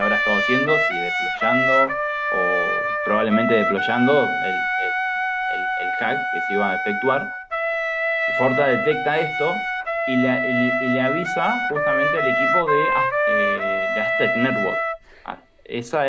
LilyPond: \new Staff \with { instrumentName = "trumpet" } { \time 4/4 \tempo 4 = 128 d''4. e''8 fis''4 e''4 | d''2. e''4 | fis''1~ | fis''1 |
e''2. fis''4~ | fis''4 e''2. | fis''4 d''4 e''4 c''4 | d''4 e''2. | }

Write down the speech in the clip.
habrá estado haciendo, si deployando o probablemente deployando el, el, hack que se iba a efectuar. Y Forta detecta esto y le, y, le avisa justamente al equipo de, eh, de Aztec Network. Ah, esa